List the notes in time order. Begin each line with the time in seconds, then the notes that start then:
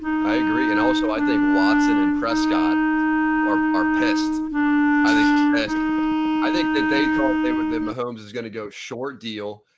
0.00 D#4
1.14 D4
2.25 D#4
4.51 D4
5.64 D#4